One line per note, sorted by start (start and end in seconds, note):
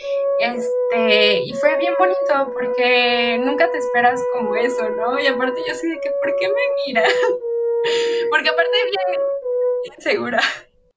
0.00 0.50 C#5
0.50 1.49 B4
1.49 2.44 C#5
2.44 5.91 B4
5.92 6.91 C#5
6.92 7.40 B4
7.40 8.39 A#4
8.43 8.93 B4
8.93 9.42 C#5
9.42 9.91 B4